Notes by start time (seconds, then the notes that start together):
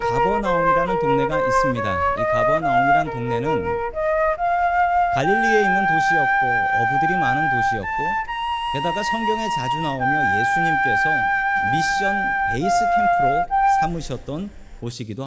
0.00 A#4
0.43 C5
0.87 A#4
1.30 C5
1.75 C#5
2.16 D#5
2.61 F5
3.05 A#4
3.92 D#5
4.36 F5
5.21 G5
7.82 A5
8.26 A#5
9.98 G5
12.59 F5
13.49 G5